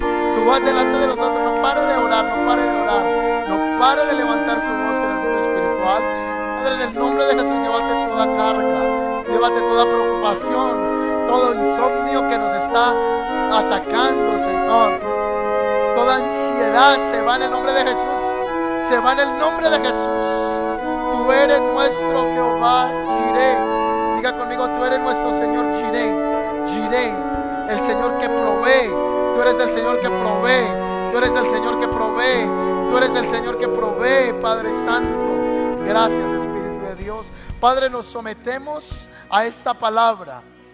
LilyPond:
<<
  \new Staff \with { instrumentName = "flute" } { \time 4/4 \tempo 4 = 52 ais'4 f''2 g''4~ | g''4 gis''4 f''2 | cis''4 dis''4 f''4 fis''4 | f''4 dis''4 e''4 fis''4 |
gis''4 fis''2 gis''4 | g''8 a''8 fis''4. e''8 fis''4~ | fis''4 d''4 cis''4 b'4 | a'4 b'4 a'4 gis'4 | }
  \new Staff \with { instrumentName = "violin" } { \time 4/4 f'4 ais'2. | c''2 gis'8 ais'8 c''4 | ais'4 gis'2 ais'4 | gis'8 cis''8 c''4 cis''4 b'4~ |
b'4 cis''4 b'2 | cis''4 a'2. | cis''4 fis'8 b'4 ais'8 fis'4~ | fis'2 e'8 dis'8 e'4 | }
  \new Staff \with { instrumentName = "saxophone" } { \time 4/4 d'8 c'8 d'8 dis'8 f'8 d'8 dis'4~ | dis'2 cis'4 c'4 | f'4 dis'4 cis'4. dis'8 | f'8 fis'8 gis'2 fis'4 |
e'2 dis'4 e'4~ | e'4 d'2. | cis'4 d'8 e'8 fis'4 d'4 | cis'4 fis4 b2 | }
  \new Staff \with { instrumentName = "bassoon" } { \time 4/4 ais8 a8 ais8 c'8 d'8 ais8 dis'8 d'8 | c'8 ais8 gis4 cis'4 a4 | ais4 c'4 cis'4 ais8 c'8 | cis'4 gis4 cis'4 dis'4 |
e'4 a4 b4 e4 | a4 d'2~ d'8 cis'8 | b8 ais8 b4 fis4 b4 | fis8 e8 dis8 cis8 b,4 e4 | }
>>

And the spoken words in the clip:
Tú vas delante de nosotros. No pare de orar, no pare de orar. No pare de levantar su voz en el mundo espiritual. Padre, en el nombre de Jesús, llévate toda carga, llévate toda preocupación, todo insomnio que nos está atacando, Señor. Toda ansiedad se va en el nombre de Jesús. Se va en el nombre de Jesús. Tú eres nuestro Jehová Jireh. Diga conmigo, tú eres nuestro Señor Jireh. Jireh, el Señor que provee. Tú eres el Señor que provee. Tú eres el Señor que provee. Tú eres el Señor que provee, Padre Santo. Gracias, Espíritu de Dios. Padre, nos sometemos a esta palabra